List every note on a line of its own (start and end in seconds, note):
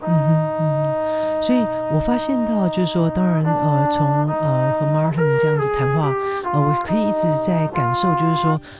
0.01 3.44 D#4
3.44 4.27 D4
4.27 5.13 D#4
5.17 5.58 A#4
5.58 6.01 G#4
6.02 6.44 G4
6.44 6.86 F4
6.86 7.72 D#4
7.74 8.57 F4